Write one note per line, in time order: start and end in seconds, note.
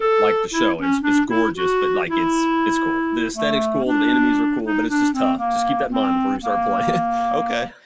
0.00 0.50 A4
0.50 0.76 E4
0.78 1.01 C#4
1.01 1.26 D4
1.27 1.52 E4
1.54 2.05 F#4
2.07 3.33 E4
3.33 3.85 A3
3.85 4.62 D4
4.63 4.88 D#4
4.88 5.13 D4
5.13 5.37 C4
5.37 5.88 A#3
5.89 6.41 C4
6.41 7.69 A#3